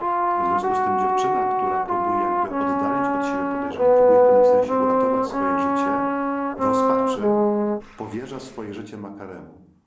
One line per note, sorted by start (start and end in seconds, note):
0.00 0.62 F4
0.62 1.87 F#4
1.87 2.49 F4
2.49 3.74 C#4
3.75 4.66 B3
4.66 5.29 C4
5.32 6.57 C#4
6.57 7.18 C4
7.18 7.81 G#3